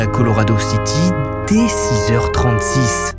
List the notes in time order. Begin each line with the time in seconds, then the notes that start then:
0.00 G#2 C4 D#4 G#4
1.54 G#3 D#4 G#4 C5
2.33 G3 F4 D5
2.70 F3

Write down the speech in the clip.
à Colorado City dès 6h36.